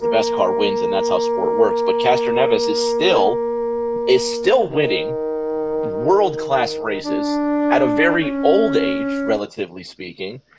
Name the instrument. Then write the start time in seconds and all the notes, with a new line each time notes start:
bassoon
0.00 A#3
4.69 D#3
7.03 D4
8.19 C#4